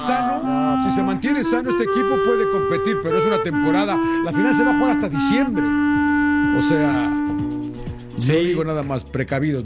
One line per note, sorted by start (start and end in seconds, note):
0.00 0.40 B3
0.40 1.21 C4
1.21 1.41 D4
1.41 1.61 E4
1.64 1.83 F4
1.83 3.06 G4
3.06 3.47 A4
3.48 3.87 D4
3.87 4.28 E4
4.29 5.08 D4
5.08 5.49 C#4
5.50 7.75 D4